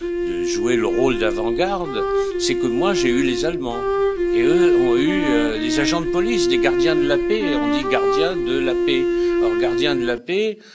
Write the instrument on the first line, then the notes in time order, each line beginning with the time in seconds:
viola
0.01 F4
1.85 G4
2.30 F4
3.71 G4
4.16 F4
5.05 D4
5.54 D#4
6.03 F4
7.40 D4
7.82 G4
8.32 F4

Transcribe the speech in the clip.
de jouer le rôle d'avant-garde, c'est que moi j'ai eu les Allemands. Et eux ont eu euh, des agents de police, des gardiens de la paix. On dit gardiens de la paix. Or, gardiens de la paix,